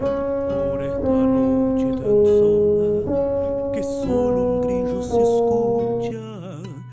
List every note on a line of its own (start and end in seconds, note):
0.00 1.02 C#4
1.02 2.02 C4
2.02 3.04 G#3
3.06 4.07 C#4
4.07 5.09 B3
5.10 6.12 A#3